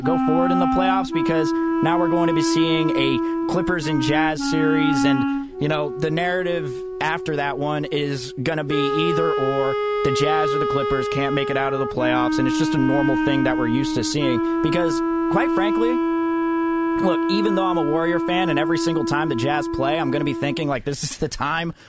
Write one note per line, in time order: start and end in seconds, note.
0.00 1.08 C4
1.08 3.78 E4
3.78 4.33 D#4
4.36 5.44 C#4
5.44 8.68 F#4
8.68 11.96 G#4
11.96 14.14 D#4
14.17 20.71 E4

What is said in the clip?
go forward in the playoffs because now we're going to be seeing a Clippers and Jazz series, and you know the narrative after that one is going to be either or the Jazz or the Clippers can't make it out of the playoffs. And it's just a normal thing that we're used to seeing because, quite frankly, look, even though I'm a Warrior fan and every single time the Jazz play, I'm going to be thinking like this is the time